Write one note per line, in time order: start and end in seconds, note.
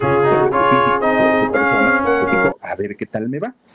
0.00 0.51 C#3
0.00 0.23 C#4
0.00 0.25 F4
0.00 0.49 G#4
0.23 0.48 D#4
0.23 0.49 F#4
0.49 1.00 C#4
0.49 1.01 F4
0.49 2.02 G#4
0.49 1.00 C#5
1.00 1.51 C4
1.00 1.52 D#4
1.00 1.51 D#5
1.52 1.77 C#4
1.52 2.52 C#4
1.52 2.03 F5
1.77 2.03 C4
2.03 2.29 A#3
2.03 2.29 C#5
2.03 2.26 F#5
2.26 2.52 F#3
2.26 2.52 A#4
2.26 2.52 F5